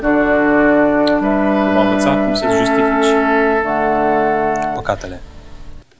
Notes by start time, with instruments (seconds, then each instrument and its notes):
0.00 bassoon D3, clarinet D4, oboe F#4, flute D5
1.20 bassoon G3, oboe B4, flute E5
2.40 bassoon A3, clarinet C#4, oboe A4
3.61 bassoon D3, clarinet A3, flute F#5